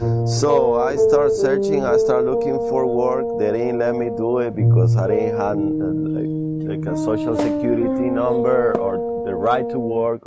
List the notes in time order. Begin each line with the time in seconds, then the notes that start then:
0.00 A#2
0.46 A#3
0.95 A3
1.37 G3
1.87 A3
2.29 A#3
4.58 A#2
5.05 A#3
5.49 D#3
6.87 D#4
7.33 D4
7.80 C4
8.23 A#3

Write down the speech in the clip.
So I start searching. I start looking for work. They didn't let me do it because I didn't have like, like a social security number or the right to work